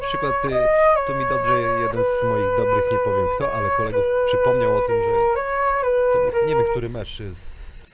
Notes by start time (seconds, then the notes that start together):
0.00 C#5
0.51 D#5
0.95 C#5
1.94 B4
3.40 C#5
3.91 B4
4.88 A#4
5.35 C#5
5.83 B4
6.32 A#4